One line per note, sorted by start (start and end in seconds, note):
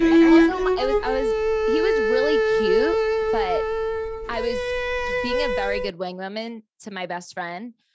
0.00 0.52 E4
0.53 0.78 F#4
0.78 1.03 G#4
1.03 4.32 A4
4.33 5.90 B4